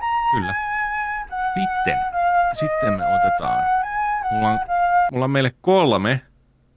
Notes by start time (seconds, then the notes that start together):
0.00 A#5
0.41 G#5
1.29 F#5
2.11 F5
2.55 D#5
2.98 F5
3.41 F#5
3.82 G#5
4.22 F#5
4.67 F5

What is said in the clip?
kyllä. Sitten, sitten me otetaan, mulla on, mulla on meille kolme